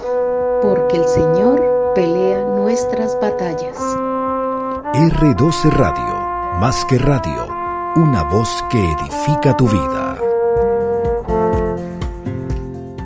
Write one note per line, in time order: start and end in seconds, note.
0.00 3.75 B3
3.76 4.82 C4
4.82 5.09 D4
5.11 5.35 E4
5.35 6.96 F4
6.97 7.48 E4
7.48 9.09 F4
9.10 9.63 D4
9.63 10.16 C4
10.16 11.23 A#3
11.26 11.80 A3